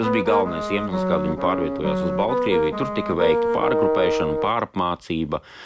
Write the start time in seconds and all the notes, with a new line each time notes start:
0.01 B3
0.25 A#3
0.44 G#3
0.90 F#3
1.35 C#3
1.82 F#3
2.27 B3
2.49 A#3
2.70 G#3
3.17 A#3
3.59 D#3